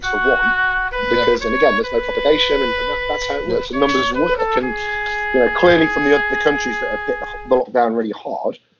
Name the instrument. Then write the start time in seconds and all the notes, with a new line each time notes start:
oboe
0.02 F#4
0.91 B4
1.40 C#5
1.83 B4
3.72 C#5
4.14 B4
4.37 A4
4.61 G#4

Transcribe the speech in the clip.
to one. Yeah. Because and again, there's no propagation, and that, that's how it Yeah. works. The numbers work, and you know clearly from the other countries that have hit the, the lockdown really hard,